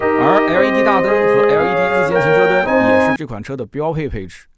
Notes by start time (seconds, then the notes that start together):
0.00 D#4 G4 A#4 D#5
0.53 C4 C5
1.06 G#3 G#4
1.57 C#4 C#5 F5
2.10 A#3 A#4 G5
2.64 C4 D#4 C5 G#5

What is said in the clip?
而 LED 大灯和 LED 日间行车灯也是这款车的标配配置。